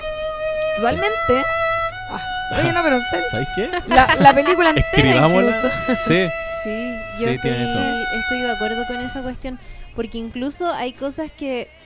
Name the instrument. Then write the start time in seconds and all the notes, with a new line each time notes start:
violin
0.00 D#5
0.95 E5
1.91 F#5
3.90 E5
7.35 F#5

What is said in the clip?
totalmente. Totalmente. Ah, Oye, no, pero en serio. ¿Sabéis qué? La, la película entera incluso. Sí. Sí, yo Sí, estoy, estoy de acuerdo con esa cuestión. Porque incluso hay cosas que